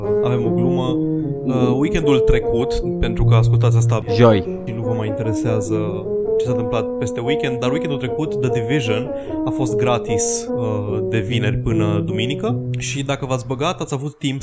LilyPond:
\new Staff \with { instrumentName = "tuba" } { \time 4/4 \tempo 4 = 149 gis4 f4 dis4 cis4 | gis4 a4 ais4 f4 | ais,2 ais4 fis4 | b8 cis'8 dis'8 b8 e8 fis8 gis8 a8 |
b2 ais4 b4 | ais8 gis8 ais4 b8 cis'8 dis'4 | gis4 ais4 b4 fis4 | b,4 e4 fis4 b,4 | }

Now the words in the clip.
avem o glumă. Uh, weekendul trecut, pentru că ascultați asta Joi și nu vă mai interesează ce s-a întâmplat peste weekend, dar weekendul trecut The Division a fost gratis uh, de vineri până duminică și dacă v-ați băgat, ați avut timp